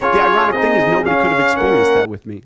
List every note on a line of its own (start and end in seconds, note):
0.00 0.52 C#4
0.00 0.54 F4
0.00 1.55 G#4
0.00 0.52 C#5
0.52 1.04 C4
0.52 1.05 D#4
0.52 1.04 D#5
1.05 1.57 C#4
1.05 2.05 C#4
1.05 1.56 F5
1.56 2.05 A#3
1.56 2.05 A#4
1.56 2.05 F#5